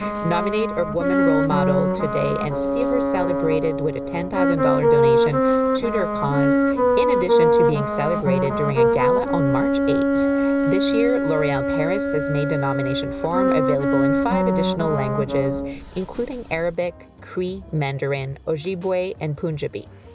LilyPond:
\new Staff \with { instrumentName = "bassoon" } { \time 4/4 \tempo 4 = 122 gis2 cis'4 fis4 | gis4 cis2.~ | cis8. cis'8 c'8 ais4 c'4 gis16~ | gis8. cis'4 b4 ais4 gis16~ |
gis8. fis8 gis8 ais8 b8 cis'4~ cis'16~ | cis'1~ | cis'2. c'4 | cis'4 fis4 gis4 cis4 | }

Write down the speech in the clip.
Nominate a woman role model today and see her celebrated with a $10,000 donation to their cause, in addition to being celebrated during a gala on March 8. This year, L'Oreal Paris has made the nomination form available in five additional languages, including Arabic, Cree, Mandarin, Ojibwe, and Punjabi.